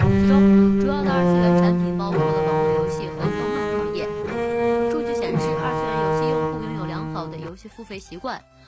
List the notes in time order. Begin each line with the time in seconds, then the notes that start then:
0.00 G3
1.07 F3
2.15 D#3
3.22 G#3
4.30 A#3
5.35 D#3